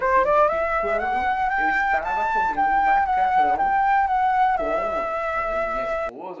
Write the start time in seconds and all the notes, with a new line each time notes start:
0.00 C5
0.24 D5
0.48 E5
0.99 F#5
1.49 G5
2.04 A5
2.56 G5
3.05 F#5
3.57 G5
4.07 F#5
4.57 E5